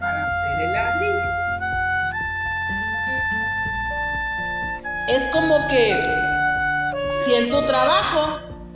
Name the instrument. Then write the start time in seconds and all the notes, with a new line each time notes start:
clarinet
0.00 F5
1.59 F#5
2.12 A5
4.83 G#5
5.89 F#5
6.92 C#5
7.48 D#5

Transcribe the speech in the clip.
para hacer el ladrillo. Es como que si en tu trabajo,